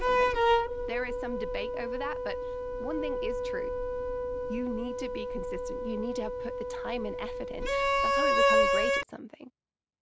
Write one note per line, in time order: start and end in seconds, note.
0.00 0.33 B4
0.33 0.67 A#4
0.67 7.65 B4
7.65 9.02 C#5